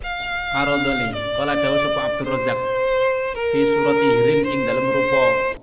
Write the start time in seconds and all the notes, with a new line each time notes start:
0.03 F5
1.12 D5
2.24 C5
3.34 A#4
4.43 C5